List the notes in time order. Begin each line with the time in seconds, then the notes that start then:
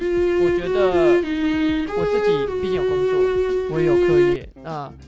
0.00 F4
0.63 F#4
0.92 F4
1.23 D#4
1.88 G#4
2.47 F#4
3.74 F4